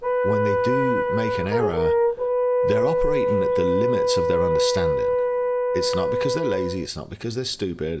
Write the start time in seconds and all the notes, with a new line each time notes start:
0.01 B4
1.50 A#4
1.59 G#4
1.73 A#4
2.17 B4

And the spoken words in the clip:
when they do make an error, they're operating at the limits of their understanding. It's not because they're lazy. It's not because they're stupid.